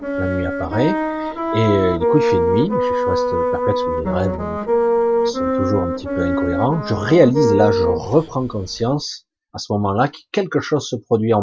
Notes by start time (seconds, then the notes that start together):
0.00 C#4
0.70 D#4
1.35 E4
1.99 A#3
2.68 B3
4.04 F#3
4.37 G#3
4.66 A#3
5.32 C4
6.03 C#4
6.69 G#3
7.33 A#3